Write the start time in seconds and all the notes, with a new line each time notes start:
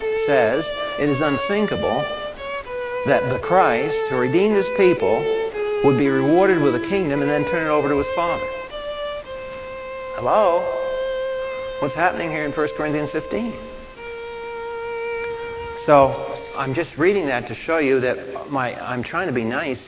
0.00 A4
0.52 D5
1.06 C#5
1.55 D5
2.37 C#5
2.65 B4
3.41 A4
4.50 B4
4.98 A4
5.52 G#4
6.04 E4
7.12 B4
7.64 C5
8.70 D5
9.24 C5
13.95 A#4